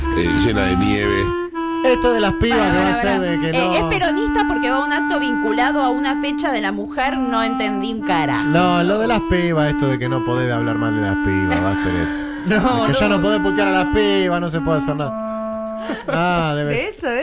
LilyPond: \new Staff \with { instrumentName = "clarinet" } { \time 4/4 \tempo 4 = 120 e'8 d'8 c'4 f'4 e'4~ | e'4 d'4 c'8 d'8 e'4 | d'1~ | d'2 c'2 |
d'2 e'4 d'4 | e'4 d'2.~ | d'4 cis'4 d'2~ | d'4 cis'4 a2 | }